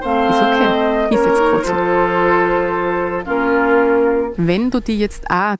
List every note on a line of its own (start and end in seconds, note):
0.00 1.09 A3
0.00 1.10 C4
0.00 1.07 C5
0.00 0.57 F5
0.58 1.11 D#5
1.09 1.63 A#3
1.09 1.35 C#4
1.09 1.66 A#4
1.09 1.62 C#5
1.35 1.62 D#4
1.62 3.26 F3
1.62 3.24 F4
1.62 3.25 A4
1.62 3.23 C5
3.24 4.34 A#3
3.24 4.31 C#4
3.24 4.32 F4
3.24 4.34 A#4